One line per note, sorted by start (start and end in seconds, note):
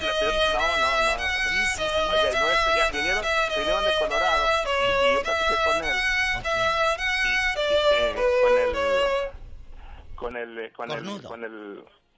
0.00 0.58 D#5
0.58 1.17 E5
1.18 1.76 F#5
1.77 2.33 D#5
2.33 2.91 E5
2.93 3.22 F#5
3.22 3.49 E5
3.49 4.08 D#5
4.10 4.65 E5
4.65 5.23 C#5
5.24 5.82 E5
5.82 6.40 F#5
6.44 6.97 E5
6.97 7.55 F#5
7.55 8.13 D5
8.16 8.73 B4
8.73 9.32 C#5